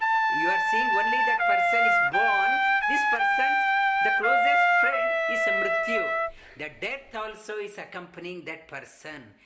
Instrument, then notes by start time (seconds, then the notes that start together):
trumpet
0.00 A5
1.39 F5
2.12 G5
2.81 G#5
3.18 G5
4.23 F5
4.92 E5